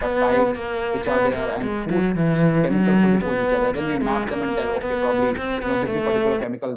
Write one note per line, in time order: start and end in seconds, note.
0.01 0.55 B3
0.55 1.05 A#3
1.05 1.32 B3
1.33 1.60 A#3
1.62 1.88 G#3
1.90 2.15 F#3
2.15 2.69 E3
2.69 3.21 F#3
3.21 3.75 B3
3.75 4.01 A#3
4.01 4.27 G#3
4.29 4.81 A#3
4.81 5.35 B3
5.37 5.62 C4
5.62 5.86 B3
5.86 6.40 A3